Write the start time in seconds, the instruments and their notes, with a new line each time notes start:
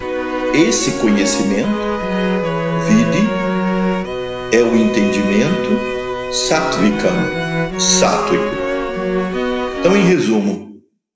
0.00 cello B3, viola D#4, violin F#4 B4
0.79 cello A#3, viola C#4, violin C#5
1.59 cello G#3, viola G#4, violin B4 D#5
2.01 cello F#3
2.42 cello E3, violin C#5
3.23 cello F#3, viola F#4, violin A#4
4.03 cello B2, violin B4 D#5
6.51 cello C#3, violin E5
6.90 cello D#3, violin F#5
7.33 cello E3
7.70 cello F#3, violin A#4 C#5
8.11 cello G#3, violin G#4
8.51 cello A#3, viola C#4, violin F#4
8.89 viola A#3
8.95 cello F#3
9.32 cello B3, viola B3, violin D#5
9.71 cello A#3, viola C#4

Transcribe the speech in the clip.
esse conhecimento, Vidi, é o entendimento Satvikam, sátrico. Então, em resumo,